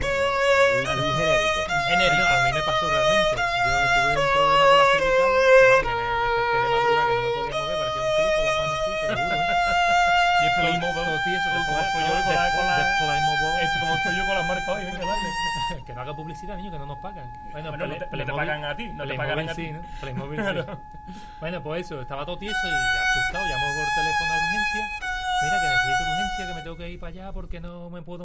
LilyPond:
\new Staff \with { instrumentName = "violin" } { \time 4/4 \tempo 4 = 72 cis''4 dis''4 f''4 dis''4 | f''4 cis''4 c''4 ais'4~ | ais'4 dis''2 f''4~ | f''4 g''2.~ |
g''2 ais''4 gis''4~ | gis''1~ | gis''2. fis''4 | gis''2 fis''2 | }